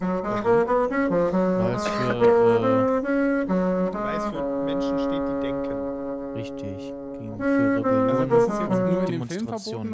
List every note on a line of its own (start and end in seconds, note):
0.00 0.22 F#3
0.23 0.43 G#3
0.43 0.65 A#3
0.66 0.88 B3
0.90 1.09 C#4
1.09 1.31 F3
1.31 1.71 F#3
1.71 2.15 G#3
2.19 2.60 A#3
2.60 3.02 C4
3.02 3.46 C#4
3.48 3.91 F#3
3.92 4.32 G#3
4.32 7.36 C#3
7.38 7.81 C#4
7.82 8.25 C4
8.29 8.47 A#3
8.47 8.68 G#3
8.68 9.10 F#3